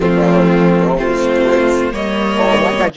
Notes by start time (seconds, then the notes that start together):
0.00 F3 A3 C4 F4
0.96 A3 C4 F4 C5
1.92 G3 A#3 C#5 D#5